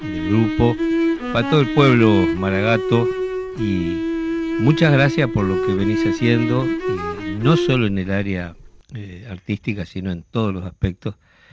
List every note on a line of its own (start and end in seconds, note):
0.00 0.77 D#4
0.77 1.17 E4
1.19 1.39 B3
1.39 1.59 C#4
1.59 1.98 D#4
1.98 2.36 E4
2.36 3.56 F#4
3.58 5.37 E4
5.37 5.77 F#4
5.80 6.18 E4
6.18 6.58 D#4
6.61 6.80 E4
6.80 6.97 F#4
6.97 7.17 G#4
7.18 7.38 D#4
7.41 7.81 F4